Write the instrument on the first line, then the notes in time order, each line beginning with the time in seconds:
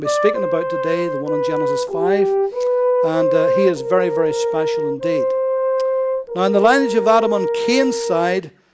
horn
0.03 D5
0.34 C5
1.25 B4
1.89 G4
2.52 B4
3.12 C5
3.76 A#4
4.99 C5
6.27 A#4